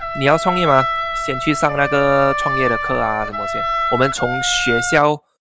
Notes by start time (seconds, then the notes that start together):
0.00 E5
1.67 D5
3.31 E5
4.16 F5